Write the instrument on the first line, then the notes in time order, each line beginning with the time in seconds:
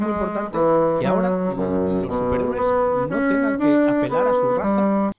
bassoon
0.00 G#3
0.52 E3
1.03 F#3
1.56 F#2
2.07 B2
2.56 B3
3.09 C#4
3.59 D4
4.09 B3
4.61 G3